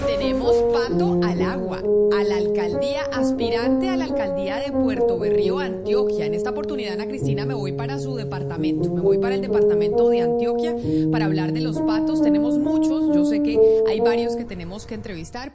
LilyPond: \new Staff \with { instrumentName = "tuba" } { \time 4/4 \tempo 4 = 133 cis'8 c'8 ais4 f4 fis4 | gis2 cis'4 c'8 ais8 | c'4 cis'4. c'8 ais8 gis8 | fis4 gis2. |
cis2. dis8 f8 | g4 gis4 ais2 | dis2 dis'4 d'4 | dis'4 d'4 a4 ais4 | }